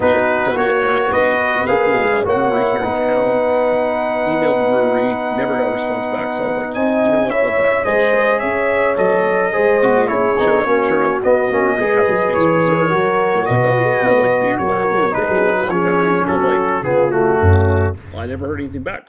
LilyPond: <<
  \new Staff \with { instrumentName = "trumpet" } { \time 4/4 \tempo 4 = 107 b'4 cis''4 dis''4 f''4 | fis''1~ | fis''1 | gis''4 e''4 dis''4 e''4 |
dis''2 cis''2 | dis''2 cis''2 | dis''2 cis''4 b'4 | cis''4 a'4 gis'8 fis'4. | }
  \new Staff \with { instrumentName = "horn" } { \time 4/4 fis'2 b'2 | cis''4 b'2.~ | b'1 | dis''4 cis''4 c''4 cis''4~ |
cis''4 c''4 gis'4 fis'4~ | fis'4 b'2 ais'4 | b'2 ais'4 gis'8. fis'16 | gis'4 fis'4 f'4 cis'4 | }
  \new Staff \with { instrumentName = "trombone" } { \time 4/4 dis'4 fis'2 gis'4 | fis'8 e'8 dis'2.~ | dis'1~ | dis'4 e'4 gis'2 |
a'4 gis'8 fis'8 e'8 dis'8 cis'4 | b8 cis'8 gis'2 fis'4~ | fis'2. dis'4 | cis'2 b8 a4. | }
  \new Staff \with { instrumentName = "tuba" } { \time 4/4 b4 ais4 b4 ais8 gis8 | ais4 b2.~ | b1 | c'4 cis'4 gis4 cis'4 |
fis4 gis4 cis'8 b8 ais4 | b8 ais8 gis8 fis8 e4 fis4 | b,4 b4 fis4 gis16 fis8. | f4 fis4 cis4 fis,4 | }
>>